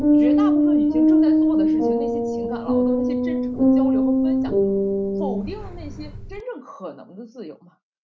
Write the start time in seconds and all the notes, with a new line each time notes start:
0.00 D4
0.90 D#4
1.79 A#3
2.67 B3
3.58 C4
4.50 G3